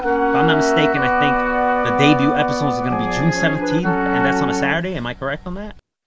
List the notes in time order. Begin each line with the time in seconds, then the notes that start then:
0.00 A#3 C#4 F#4 F#5
0.49 E5
0.94 B3 D5
2.88 F3 G#4
3.34 C#4 C#5
3.56 D4 B4
3.82 F#3 C#4 F#4 A4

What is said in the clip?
If I'm not mistaken, I think the debut episode is going to be June 17th, and that's on a Saturday. Am I correct on that?